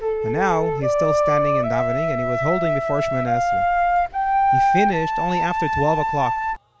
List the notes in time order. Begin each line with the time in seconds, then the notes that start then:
0.00 A4
0.81 D5
1.63 E5
3.25 F5
4.12 G5
4.91 A5